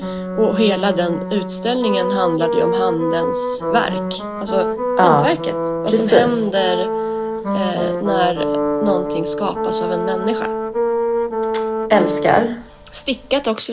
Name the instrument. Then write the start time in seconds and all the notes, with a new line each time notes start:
bassoon
0.00 F#3
1.79 B3
2.38 A#3
2.97 B3
3.59 E3
3.86 F#3
4.17 G#3
4.45 A3
4.75 B3
5.35 E3
6.53 A3
7.43 G3
7.74 F3
8.03 E3
8.34 D3
9.53 A3
10.72 A#3
11.29 A3
11.89 D3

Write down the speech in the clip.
Och hela den utställningen handlade ju om handens verk. Alltså ja, hantverket. Vad som händer eh, när någonting skapas av en människa. Älskar. Stickat också,